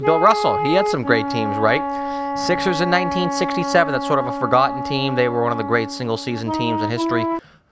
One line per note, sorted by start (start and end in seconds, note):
0.00 0.95 G#4
0.97 6.43 C#4
6.43 6.91 D#4
6.92 7.39 E4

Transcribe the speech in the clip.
Bill Russell, he had some great teams, right? Sixers in 1967, that's sort of a forgotten team. They were one of the great single season teams in history.